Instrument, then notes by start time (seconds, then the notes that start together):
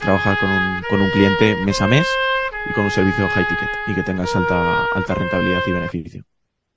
oboe
0.00 G#4
0.82 A#4
1.69 C5
2.51 G#4
4.23 A#4
5.09 C5